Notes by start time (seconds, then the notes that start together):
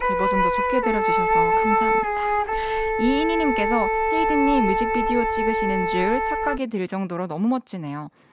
0.00 B4
0.82 A4
2.03 G#4
2.47 A4